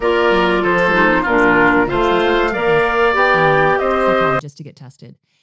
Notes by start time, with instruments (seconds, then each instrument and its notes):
0.00 bassoon A#3, clarinet F4, oboe A#4, flute D5
0.62 bassoon F3, oboe A4, flute C5
0.92 clarinet D#4
1.22 bassoon A#2, oboe F4, flute A#4
1.29 clarinet D4
1.87 bassoon A3, clarinet F4, oboe C5, flute F5
2.52 bassoon A#3, clarinet A#4, oboe D5
3.13 bassoon B3, clarinet G4, flute G5
3.78 bassoon C4, oboe C5, flute D#5